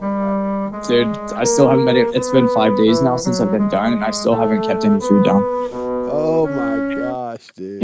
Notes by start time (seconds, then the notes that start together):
0.00 G3
0.70 G#3
1.41 A#3
2.15 B3
2.85 E3
3.24 F#3
3.57 G#3
4.30 A3
4.99 B3
5.69 B2
6.42 C#4